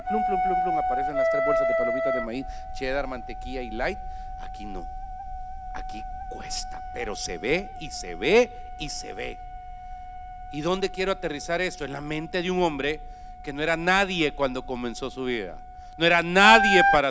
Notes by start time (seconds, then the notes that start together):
0.00 F#5
1.12 E5
2.25 F#5
16.40 G5